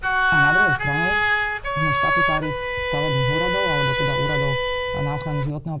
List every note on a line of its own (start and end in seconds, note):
0.02 0.78 F#4
0.78 1.59 G#4
1.64 2.41 C#5
2.41 5.45 B4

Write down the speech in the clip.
a na druhej strane sme štatutári stavebných úradov, alebo teda úradov na ochranu životného